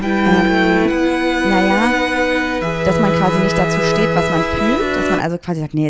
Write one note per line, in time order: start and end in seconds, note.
0.00 0.43 G3
0.00 1.76 E4
0.00 5.21 B4
0.00 0.87 G5
0.47 0.90 A3
0.87 2.61 B3
0.87 2.61 F#5
1.76 2.62 D#4
2.61 4.35 E3
2.61 4.78 G#4
2.61 5.21 E5
4.36 4.79 E4
4.78 5.21 D4
4.78 5.21 F#4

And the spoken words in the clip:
Ähm, naja, dass man quasi nicht dazu steht, was man fühlt, dass man also quasi sagt, nee,